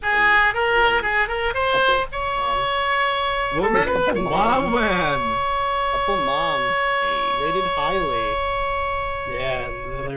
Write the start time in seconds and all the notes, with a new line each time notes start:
0.02 G#4
0.54 A#4
1.02 G#4
1.27 A#4
1.54 C5
2.12 C#5
3.61 A4
3.86 B4
4.14 C#5